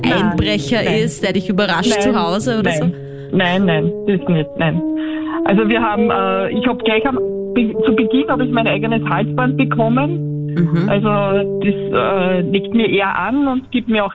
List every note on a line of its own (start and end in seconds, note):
0.00 0.29 E3
0.29 0.56 D#3
0.56 1.16 C#3
1.20 1.79 F#3
1.79 2.38 G#3
2.40 3.59 C#3
3.59 4.18 G#3
4.18 4.73 C#4
4.73 5.32 D#4
5.32 5.92 E4
5.94 6.51 A#3
6.51 6.80 B3
6.80 7.10 A3
7.13 7.72 G3
7.73 8.29 A3
8.29 11.26 D3
11.28 13.06 G3